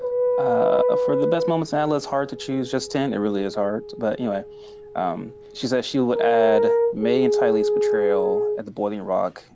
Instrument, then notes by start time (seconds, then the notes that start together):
horn
0.00 B4
1.64 G#4
6.12 A#4
6.99 G#4